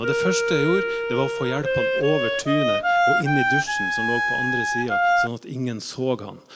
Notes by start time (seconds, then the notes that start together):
0.02 A#4
1.63 C5
2.02 C#5
2.45 D#5
2.82 F5
3.24 G5
3.65 G#5
4.87 F5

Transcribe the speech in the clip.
og Det første jeg gjorde, det var å få hjelp han over tunet og inn i dusjen som lå på andre sida, sånn at ingen så han.